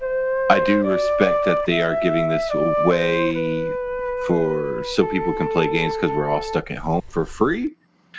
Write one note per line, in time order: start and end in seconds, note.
0.00 0.83 C5
0.83 1.66 D5
1.68 2.49 E5
2.49 2.90 D5
2.90 3.32 C5
3.33 4.98 B4
4.98 6.65 A4